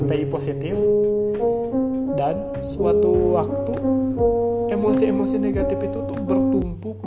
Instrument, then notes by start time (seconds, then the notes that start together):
tuba
0.00 C#3
0.70 G#3
1.39 A#3
1.72 C4
2.06 C#4
2.78 G#3
3.48 C#4
3.81 C4
4.17 A#3
4.86 C4
5.58 C#4
6.26 C4